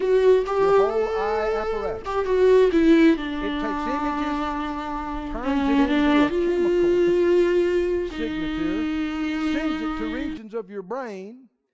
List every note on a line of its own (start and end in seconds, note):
0.00 0.45 F#4
0.46 0.89 G4
0.89 2.02 A4
2.05 2.25 G4
2.25 2.70 F#4
2.72 3.16 E4
3.16 5.42 D4
5.44 5.88 C#4
5.88 6.29 D4
6.29 8.10 F4
8.11 10.36 D#4